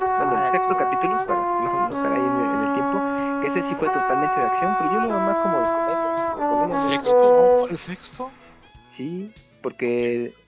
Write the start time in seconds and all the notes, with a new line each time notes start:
0.00 F#4
1.28 F4
1.90 C#4
3.85 F#4
5.09 E4
6.37 D4
6.71 C#4
7.03 B3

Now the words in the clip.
Bueno, Ah, el sexto capítulo, para no, no estar ahí en el, en el tiempo. Que ese sí fue totalmente de acción, pero yo lo veo más como de comedia. Comedia muy ¿Sexto? ¿Vamos por el sexto? Sí, porque